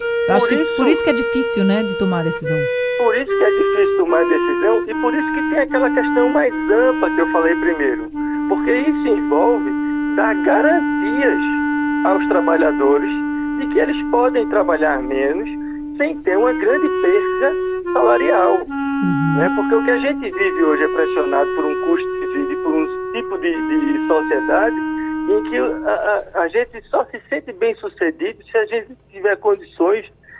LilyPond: \new Staff \with { instrumentName = "clarinet" } { \time 4/4 \tempo 4 = 74 ais'2. b'4 | g'4 f'4 dis'4 d'4 | dis'2 d'2~ | d'1~ |
d'1 | dis'8 fis'4. f'4 cis'4~ | cis'4 fis'2.~ | fis'4 dis'2. | }